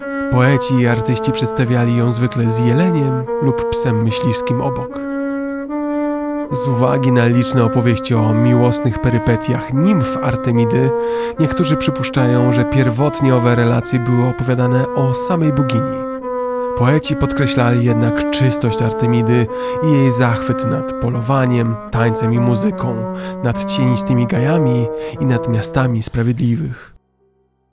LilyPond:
\new Staff \with { instrumentName = "bassoon" } { \time 4/4 \tempo 4 = 74 cis'8 b8 a4 gis4 a4 | ais4 b4 cis'4 d'4 | b4 c'4 d'4 dis'4 | c'4 ais4 c'4 d'4 |
e'4 f'4 b4 c'4 | b4 cis'4 d'4 a4 | b4 c'4 gis4 a8 g8 | fis4 g4 dis4 e4 | }